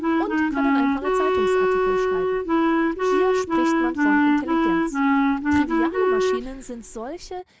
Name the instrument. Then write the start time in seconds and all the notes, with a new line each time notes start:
clarinet
0.00 E4
0.26 D#4
0.50 C#4
1.01 F#4
2.45 E4
2.96 F#4
3.47 E4
3.93 D4
4.44 E4
4.90 C#4
5.41 D4
5.66 E4
5.90 F#4